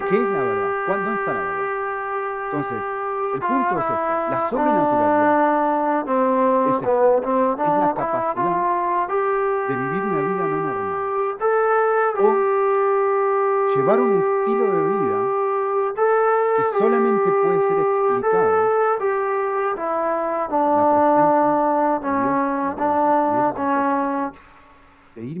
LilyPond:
\new Staff \with { instrumentName = "trombone" } { \time 4/4 \tempo 4 = 79 g'1~ | g'8 f'8 e'4 d'2 | c'4 b8 c'8 d'8 e'8 f'4 | g'2. a'4 |
g'1~ | g'4 a'4 g'2 | a'4 g'4 e'4 d'4~ | d'4 cis'4 d'4 cis'4 | }